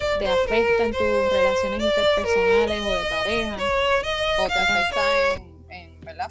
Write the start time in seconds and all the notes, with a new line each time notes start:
0.00 D5
0.24 C5
0.46 A#4
0.92 C5
1.79 D5
2.24 A#4
2.67 D#5
3.58 C#5
4.03 D#5
4.48 F5
4.91 C#5